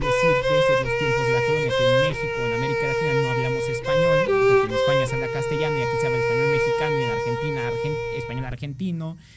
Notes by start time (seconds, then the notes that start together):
0.02 B4
0.42 C5
0.83 A#4
1.68 C5
2.12 A#4
3.84 C5
4.26 G4
4.69 C5
5.07 A#4